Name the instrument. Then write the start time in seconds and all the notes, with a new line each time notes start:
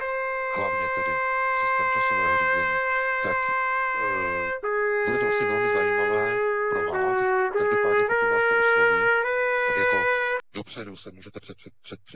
trumpet
0.00 C5
4.63 G#4
6.92 F#4
7.54 G#4
8.09 A#4
9.24 B4